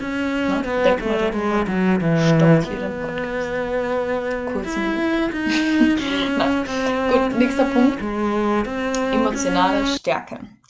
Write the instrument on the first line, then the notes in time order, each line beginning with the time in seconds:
cello
0.00 C#4
0.64 B3
1.00 A3
1.33 G#3
1.67 F#3
2.01 E3
2.63 B3
4.64 E4
5.32 D#4
5.99 C#4
6.66 C4
7.31 C#4
8.00 G#3
8.65 C4
9.34 C#4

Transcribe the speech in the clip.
Ne? Denkt mal darüber nach. Stoppt hier den Podcast. Kurze Minute. Nein. Gut, nächster Punkt. Emotionale Stärke.